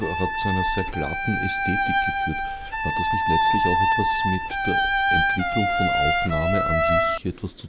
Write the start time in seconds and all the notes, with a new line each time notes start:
0.00 A5
0.92 G5
2.71 A5
4.50 G5
5.39 F5
6.29 E5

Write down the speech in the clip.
hat zu einer sehr glatten Ästhetik geführt. Hat das nicht letztlich auch etwas mit der Entwicklung von Aufnahme an sich etwas zu